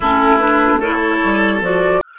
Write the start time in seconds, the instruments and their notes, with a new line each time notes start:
0.00 bassoon A3, clarinet C#4, oboe E4, flute A4
0.37 clarinet D4, flute B4
0.79 clarinet E4, oboe A4, flute C#5
1.23 bassoon G3
1.61 bassoon F3, clarinet F#4, flute D5